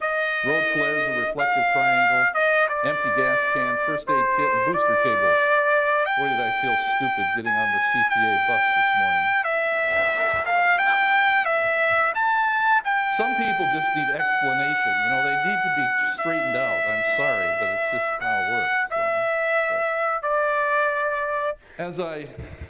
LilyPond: \new Staff \with { instrumentName = "trumpet" } { \time 4/4 \tempo 4 = 89 dis''2 f''4. dis''8 | d''2 c''4 d''4~ | d''4 g''2 gis''4 | g''2 e''4. f''8 |
g''4 e''4 a''4 g''4~ | g''4 fis''2. | e''2. fis''4 | e''2 d''2 | }